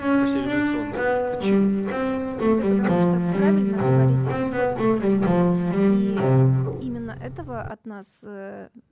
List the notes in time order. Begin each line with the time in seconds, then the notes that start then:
0.00 C#4
0.45 D4
0.96 B3
1.40 G3
1.90 C4
2.40 A3
2.61 G3
2.87 F3
3.32 G3
3.80 C3
4.30 C4
4.52 B3
4.78 A3
5.00 G3
5.25 F3
5.71 G3
6.19 C3